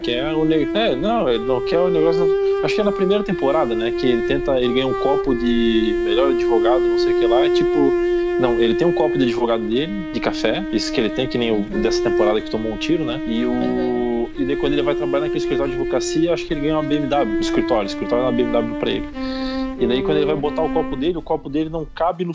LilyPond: \new Staff \with { instrumentName = "viola" } { \time 4/4 \tempo 4 = 91 e'2 g'2~ | g'4 f'2 g'4 | f'1~ | f'2~ f'8. dis'4~ dis'16~ |
dis'4.~ dis'16 f'4 dis'4~ dis'16~ | dis'4.~ dis'16 f'2~ f'16~ | f'4 dis'4 e'4 d'4~ | d'4 c'4 g4 c'4 | }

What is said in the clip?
Quer o ne- É, não, ele não quer o negócio. Acho que é na primeira temporada, né? Que ele tenta, ele ganha um copo de melhor advogado, não sei o que lá, é tipo. Não, ele tem um copo de advogado dele, de café, esse que ele tem, que nem o dessa temporada que tomou um tiro, né? E o. E daí quando ele vai trabalhar naquele escritório de advocacia, acho que ele ganha uma BMW do escritório. O escritório é uma BMW pra ele. E daí quando ele vai botar o copo dele, o copo dele não cabe no